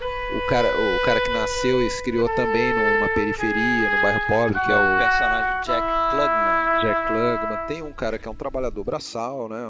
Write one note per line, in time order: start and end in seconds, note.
0.00 2.25 B4
2.25 3.38 A4
3.38 4.51 G#4
4.53 5.66 F#4
5.66 7.92 E4